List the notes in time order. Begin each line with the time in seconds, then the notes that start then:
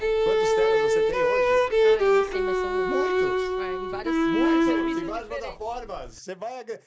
0.00 A4
1.12 B4
1.70 A4
1.99 G4
2.32 F#4
4.03 E4